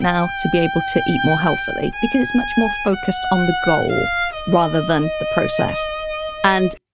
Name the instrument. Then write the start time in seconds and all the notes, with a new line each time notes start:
violin
0.00 G5
1.92 G#5
2.92 F#5
3.88 F5
4.32 D#5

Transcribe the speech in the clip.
now to be able to eat more healthily? Because it's much more focused on the goal rather than the process. And